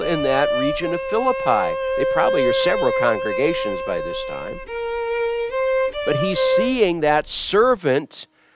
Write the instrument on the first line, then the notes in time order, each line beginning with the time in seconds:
violin
0.00 D5
0.80 C5
4.66 A#4
5.50 C5
5.93 D5
6.34 C5